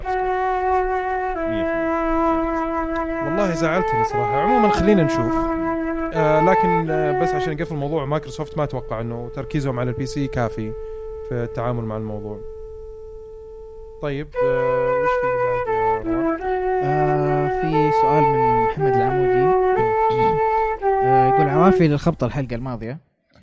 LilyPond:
\new Staff \with { instrumentName = "flute" } { \time 4/4 \tempo 4 = 88 fis'2 e'2~ | e'4. a'8 gis'4 e'4~ | e'4 a'4 fis'4 a'4~ | a'1~ |
a'1~ | a'4 b'2 a'8 e'8 | fis'2 a'4. g'8 | fis'4 a'4. g'4 fis'8 | }